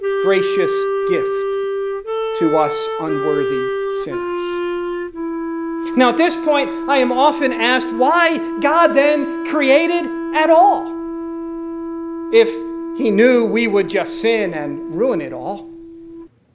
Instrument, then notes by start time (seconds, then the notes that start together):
clarinet
0.00 G4
2.04 A4
3.05 G4
4.08 F4
5.11 E4